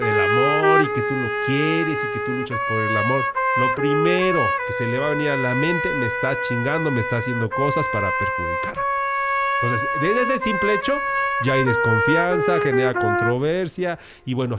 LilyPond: \new Staff \with { instrumentName = "trumpet" } { \time 4/4 \tempo 4 = 144 gis'4. g'8 gis'2~ | gis'2 cis''2 | c''4 gis'4 cis''4 b'4~ | b'1~ |
b'2 c''2~ | c''4 cis''2.~ | cis''4 c''4 cis''4. c''8 | ais'4. gis'4 g'8 f'4 | }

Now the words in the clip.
del amor y que tú lo quieres y que tú luchas por el amor. Lo primero que se le va a venir a la mente, me está chingando, me está haciendo cosas para perjudicar. Entonces, desde ese simple hecho, ya hay desconfianza, genera controversia. Y bueno,